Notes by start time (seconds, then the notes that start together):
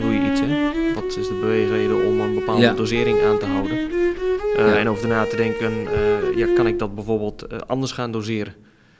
0.00 C#4
0.48 D4
0.72 E4
0.97 F#4
2.94 G#4
3.44 C#4
3.64 D#4
3.90 F4
4.16 F#4
4.38 G#4
4.88 A#4
5.85 G#4
6.22 F#4
6.33 F4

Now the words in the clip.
doe je iets. Hè? Wat is de beweegreden om een bepaalde dosering aan te houden? Uh, ja. En over na te denken, ja, kan ik dat bijvoorbeeld anders gaan doseren?